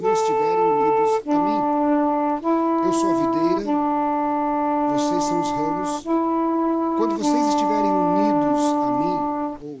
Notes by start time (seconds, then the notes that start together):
0.00 A4
1.22 D4
2.40 E4
3.61 D4
6.01 E4
7.17 D4